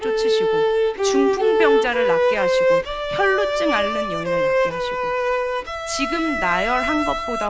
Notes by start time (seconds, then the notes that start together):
0.00 A4
0.97 G4
1.40 A4
1.92 B4
2.36 C5
2.84 D5
4.24 C5
4.70 B4
5.66 E5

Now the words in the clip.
쫓으시고 중풍병자를 낫게 하시고 혈루증 앓는 여인을 낫게 하시고 지금 나열한 것보다